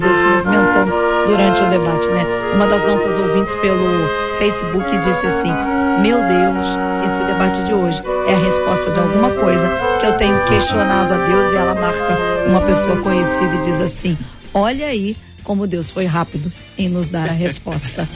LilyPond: <<
  \new Staff \with { instrumentName = "flute" } { \time 4/4 \tempo 4 = 138 c''4 ais'4 d''4 f''4 | d''2 dis''2~ | dis''2. f''4 | fis''2 f''4 fis''4~ |
fis''2~ fis''8 d''4.~ | d''4. e''4 fis''4 g''8~ | g''2~ g''8 dis''4 f''8 | dis''8 d''4. c''2 | }
  \new Staff \with { instrumentName = "oboe" } { \time 4/4 a'4 f'4 ais'4 c''4 | ais'1 | c''2. cis''4~ | cis''8 b'8 ais'4 gis'4 ais'4~ |
ais'2~ ais'8 b'4.~ | b'4. c''2 d''8~ | d''8 dis''4 d''4. c''4~ | c''4 b'4 g'2 | }
  \new Staff \with { instrumentName = "clarinet" } { \time 4/4 f'4 d'4 f'2~ | f'4. gis'4 g'16 f'16 g'4 | gis'1 | cis'1~ |
cis'2~ cis'8 fis'4.~ | fis'8 g'2 a'4 g'8 | f'8 dis'8 f'8 g'4. gis'4~ | gis'8 f'8 d'8 g'16 f'16 dis'2 | }
  \new Staff \with { instrumentName = "bassoon" } { \time 4/4 f4 ais,4 ais4 a4 | ais4 ais,4 dis2 | gis2. cis'8 b8 | ais8 gis8 cis'4 cis4 fis4~ |
fis2~ fis8 b4.~ | b8 g4 c'4 b8 a8 b8~ | b8 c'4. b8 c'8 gis4 | f4 g4 c2 | }
>>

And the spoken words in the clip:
Deus se movimentando durante o debate, né? Uma das nossas ouvintes pelo Facebook disse assim: Meu Deus, esse debate de hoje é a resposta de alguma coisa que eu tenho questionado a Deus e ela marca uma pessoa conhecida e diz assim: Olha aí como Deus foi rápido em nos dar a resposta.